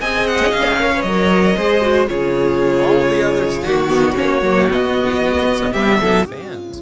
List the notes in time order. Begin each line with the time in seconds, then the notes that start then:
0.00 C4 G#4 D#5 G#5
0.26 F#5
0.51 C#4 F5
0.79 A#4 C#5
0.92 B4
1.01 F#3 A#4 D#5
1.56 G#3 G#4 C5
1.81 F#4
2.07 C#3 F4 G#4 C#5
3.62 D#3 A#3 F#4
3.88 B3
4.14 A#3 C#4 C#5
4.41 F#3 A#3
4.68 B3 D#5
5.72 G3 G4 E5
6.00 F#3 A4